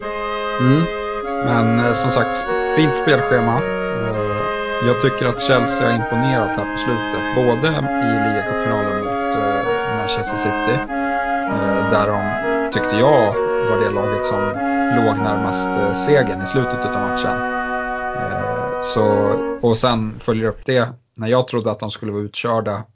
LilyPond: <<
  \new Staff \with { instrumentName = "flute" } { \time 4/4 \tempo 4 = 98 dis''2 f''2 | fis''4 f''8. dis''2~ dis''16~ | dis''8. f''4 g''4 gis''4~ gis''16~ | gis''8. f''4 dis''4 f''4 fis''16~ |
fis''4.~ fis''16 f''4 dis''4 e''16~ | e''8. dis''4 cis''4 dis''4 f''16~ | f''8. fis''2 dis''4~ dis''16~ | dis''2. cis''4 | }
  \new Staff \with { instrumentName = "oboe" } { \time 4/4 c''2 cis''2~ | cis''2~ cis''8. c''4~ c''16~ | c''8. cis''8 c''8 ais'4 c''4~ c''16~ | c''8. gis'2 cis''4~ cis''16~ |
cis''8. c''4 gis'4 ais'4 gis'16~ | gis'8. fis'8 gis'8 ais'4 b'8 ais'8 gis'16~ | gis'8. ais'2 fis'4~ fis'16~ | fis'1 | }
  \new Staff \with { instrumentName = "clarinet" } { \time 4/4 gis'1 | fis'4 gis'8. ais'4 gis'4~ gis'16~ | gis'4.~ gis'16 dis'2~ dis'16~ | dis'8. cis'4 gis'2 ais'16~ |
ais'8. dis'4 cis'2 b16~ | b16 cis'8 dis'8 e'8 fis'2 cis'16~ | cis'2. b4~ | b2. cis'4 | }
  \new Staff \with { instrumentName = "bassoon" } { \time 4/4 gis2 cis'4 c'4 | ais4 gis8. fis4 gis4~ gis16~ | gis8. cis'4 dis'4 gis4~ gis16~ | gis8. cis'4 c'4 cis'4 ais16~ |
ais8. gis4 cis'4 g4 gis16~ | gis16 ais8 b4 ais4 b4 cis'16~ | cis'8. fis2~ fis16 b,4~ | b,2 b4 ais4 | }
>>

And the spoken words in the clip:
Mm. Men eh, som sagt, fint spelschema. Jag tycker att Chelsea har imponerat här på slutet, både i ligacupfinalen mot eh, Manchester City, eh, där de tyckte jag var det laget som låg närmast eh, segern i slutet av matchen. Eh, så, och sen följer upp det när jag trodde att de skulle vara utkörda